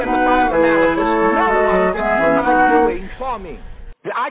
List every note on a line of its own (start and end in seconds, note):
0.00 0.48 B2
0.00 0.50 D#4
0.00 0.50 B4
0.00 0.50 F#5
0.50 0.99 E3
0.50 1.46 E4
0.50 0.97 G#4
0.50 0.95 B4
0.95 1.45 A3
0.95 1.92 A4
0.95 1.43 C#5
1.45 1.70 G#3
1.45 1.94 F#4
1.45 1.94 D#5
1.70 1.94 F#3
1.92 2.18 G#3
1.92 2.20 B3
1.92 2.41 G#4
1.92 2.41 E5
2.18 2.42 E3
2.18 2.42 C#4
2.41 2.67 B3
2.41 2.90 D#4
2.41 2.91 F#4
2.41 2.89 F#5
2.68 2.93 A#3